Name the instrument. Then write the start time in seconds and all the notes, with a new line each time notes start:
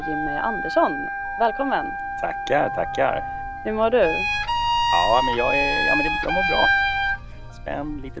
oboe
0.00 G5
4.01 G#5
4.47 A#5
5.37 G#5
6.27 G5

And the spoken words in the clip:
Jimmy Andersson. Välkommen! Tackar, tackar! Hur mår du? Ja, men jag, är, ja, men jag mår bra. Spänd, lite